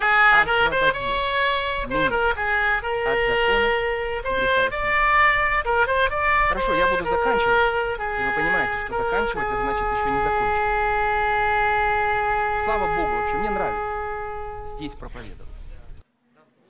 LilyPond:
\new Staff \with { instrumentName = "oboe" } { \time 4/4 \tempo 4 = 128 gis'4 ais'8 c''8 cis''2 | c''8 ais'8 gis'4 ais'2~ | ais'4 c''4 d''2 | ais'8 c''8 d''4 c''4 ais'4~ |
ais'4 gis'2 ais'4 | gis'1~ | gis'1~ | gis'1 | }